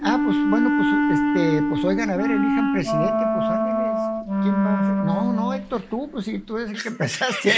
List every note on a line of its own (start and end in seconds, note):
0.00 2.12 D4
2.12 2.83 C#4
2.83 4.24 A3
4.24 5.65 G3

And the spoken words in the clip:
Ah, pues bueno, pues este, pues oigan, a ver, elijan presidente, pues ándeles, ¿quién va a ser? No, no, Héctor, tú, pues sí, tú eres el que empezaste.